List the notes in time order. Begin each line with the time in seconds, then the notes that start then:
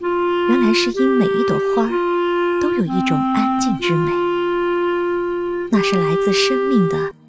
0.00 F4
0.93 G4
1.88 F4
2.84 C4
3.79 F4
5.71 G4